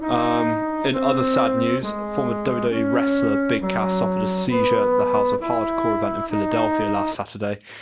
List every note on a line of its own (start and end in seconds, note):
0.00 0.90 D#4
0.92 1.82 C4
1.82 2.69 G#3
2.69 3.59 C#4
3.61 4.48 F#3
4.48 5.38 B3
5.40 6.30 E4
6.30 7.15 D#4